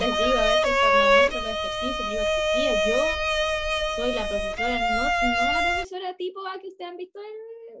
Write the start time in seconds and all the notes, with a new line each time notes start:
0.00 D#5
0.63 C#5
1.30 D#5
4.57 F5